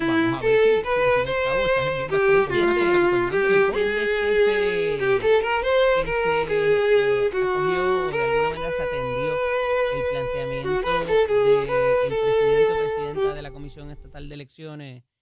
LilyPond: \new Staff \with { instrumentName = "violin" } { \time 4/4 \tempo 4 = 144 e'4 a'4 b'4 c''4~ | c''4 g'4 f'2 | g'4 gis'2. | g'8 a'8 ais'8 c''4 ais'4 gis'8~ |
gis'4. fis'2 ais'8~ | ais'8 b'2.~ b'8~ | b'4. fis'8 b'8 a'8 gis'4 | b'4 a'2~ a'8 g'8 | }